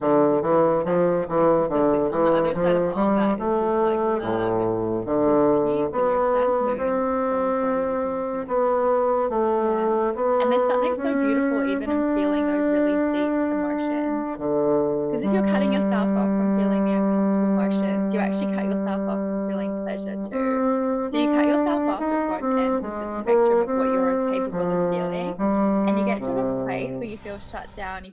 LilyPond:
\new Staff \with { instrumentName = "bassoon" } { \time 4/4 \tempo 4 = 71 d8 e8 f8 e8 d8 e8 f8 g8 | a4 a,4 d4 b4 | c'2 b4 a4 | b4 cis'4 d'2~ |
d'4 d4 g2~ | g1 | c'4 d'4 dis'8 c'8 gis8 ais8 | c'4 f4 g4 c4 | }